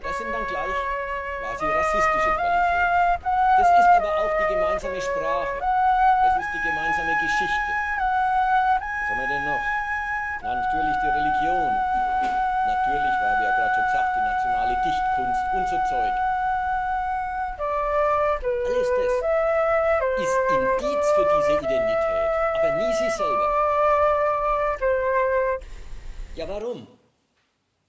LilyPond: \new Staff \with { instrumentName = "flute" } { \time 4/4 \tempo 4 = 75 cis''2 dis''4 f''4 | fis''8 f''8 dis''4 cis''4 fis''4 | gis''2 fis''4 gis''4~ | gis''4 fis''2.~ |
fis''1~ | fis''2 d''4 b'4 | e''4 c''4 d''4 e''4~ | e''4 d''2 c''4 | }